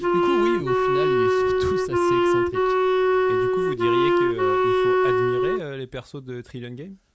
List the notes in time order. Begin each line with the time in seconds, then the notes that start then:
0.00 F4
0.62 F#4
1.89 F4
2.51 F#4
3.76 F4
4.34 F#4